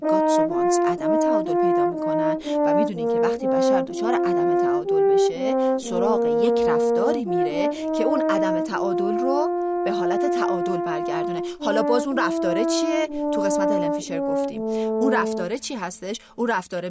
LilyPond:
\new Staff \with { instrumentName = "horn" } { \time 4/4 \tempo 4 = 124 dis'4 f'4 dis'4 f'4 | dis'4 d'4 ais4 c'4 | f'2 g'4 c'4 | ais2. f'8 d'8 |
dis'2 f'2~ | f'1 | d'4 e'2 d'4~ | d'4 cis'4 a2 | }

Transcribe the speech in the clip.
گاتس و وانس عدم تعادل پیدا می‌کنن و می‌دونین که وقتی بشر دچار عدم تعادل بشه سراغ یک رفتاری میره که اون عدم تعادل رو به حالت تعادل برگردونه. حالا باز اون رفتاره چیه؟ تو قسمت هلن فیشر گفتیم. اون رفتاره چی هستش؟ اون رفتاره